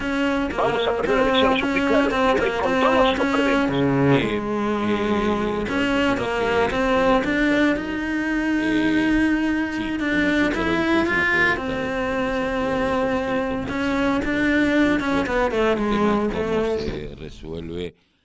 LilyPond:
\new Staff \with { instrumentName = "cello" } { \time 4/4 \tempo 4 = 114 cis'4 ais4 c'4 cis'4 | c'8 ais8 c'4 cis'4 cis4 | gis2~ gis8. cis'4 ais16~ | ais8. c'4 d'4 dis'4~ dis'16~ |
dis'2. d'4 | e'4 f'4 c'2~ | c'2 cis'4 d'4~ | d'8 cis'8 b8 a8 gis4 a4 | }